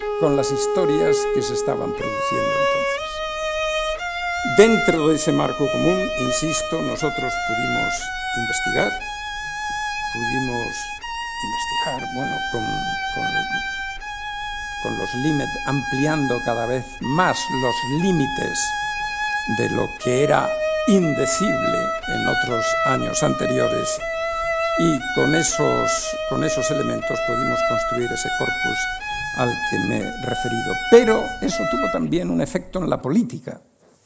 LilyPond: \new Staff \with { instrumentName = "violin" } { \time 4/4 \tempo 4 = 60 gis'2 cis''4 dis''4 | f''4 dis''2 f''4 | fis''4 gis''2 ais''4 | g''2 gis''2~ |
gis''4 ais''4 gis''2 | dis''4 e''4 fis''8 e''8 dis''4 | e''4 fis''8 e''8 dis''4 e''4 | fis''4 gis''4 fis''4. e''8 | }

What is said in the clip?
con las historias que se estaban produciendo entonces. Dentro de ese marco común, insisto, nosotros pudimos investigar, pudimos investigar, bueno, con, con, los límites, ampliando cada vez más los límites de lo que era indecible en otros años anteriores y con esos, con esos elementos pudimos construir ese corpus al que me he referido. Pero eso tuvo también un efecto en la política,